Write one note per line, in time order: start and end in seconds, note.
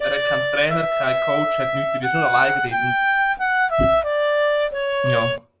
0.00 0.66 D5
0.69 2.02 E5
2.02 2.69 F#5
2.70 3.37 G5
3.38 3.70 F#5
3.70 4.03 E5
4.03 4.71 D5
4.71 5.38 C#5